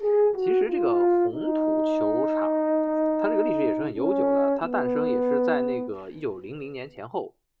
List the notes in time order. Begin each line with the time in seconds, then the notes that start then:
0.00 G#4
0.33 F#4
0.67 F4
1.32 D#4
3.95 C#4
4.62 B3